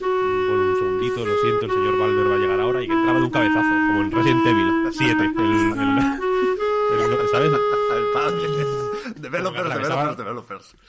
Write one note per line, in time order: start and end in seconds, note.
0.01 1.22 F#4
1.22 1.63 G#4
1.66 2.86 F#4
2.86 3.27 E4
3.30 4.09 D#4
4.09 4.92 E4
4.94 5.33 D#4
5.33 5.73 E4
5.73 6.14 C#4
6.17 6.56 F#4
6.56 9.02 G#4